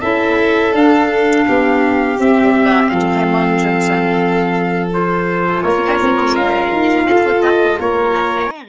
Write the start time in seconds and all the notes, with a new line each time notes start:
0.00 C#4 E4 A4 E5
0.72 D4 F5
1.47 B3 G4
2.17 C4 E5
2.89 F3 A4 F5
4.91 F4 C5
5.62 A#3 A#4 C#5
6.01 C4
6.35 C#4 F5
6.71 D#4
7.08 F4 A4
7.42 D#5
7.79 A#3 A#4 C#5